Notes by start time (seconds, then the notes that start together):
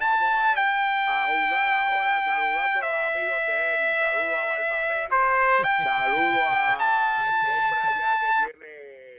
0.00 A5
0.56 G5
2.82 E5
5.10 C5
5.63 G5
6.78 A5